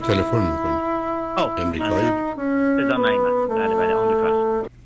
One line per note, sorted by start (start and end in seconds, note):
0.00 1.73 E4
1.78 2.36 D#4
2.36 2.94 C#4
2.94 3.47 B3
3.47 4.63 A3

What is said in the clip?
تلفن می‌کنی؟ امریکایی؟ صدا نیمت بله بله آمریکا هستم